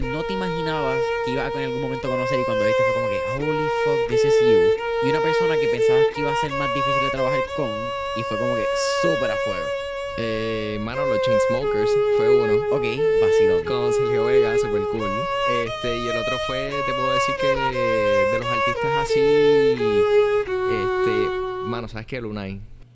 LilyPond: \new Staff \with { instrumentName = "violin" } { \time 4/4 \tempo 4 = 88 ais'2. c''4~ | c''4 ais'4 a'4 ais'4~ | ais'8 a'8 ais'8 cis''4 c''8 cis''4~ | cis''1 |
c''4 gis'2 a'4 | gis'2 cis''4 dis''4~ | dis''8 cis''4 c''16 ais'16 c''4 cis''8 ais'8 | a'4 gis'4 fis'2 | }